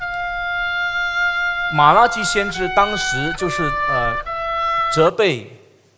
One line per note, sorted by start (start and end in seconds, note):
0.00 2.53 F5
2.53 3.37 F#5
3.38 4.23 D5
4.25 5.09 E5